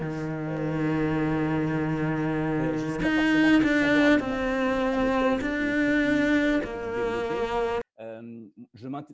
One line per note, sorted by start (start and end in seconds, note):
0.00 3.00 D#3
3.02 3.62 D#4
3.63 4.19 D4
4.19 5.39 C4
5.41 6.61 D4
6.63 7.82 A#3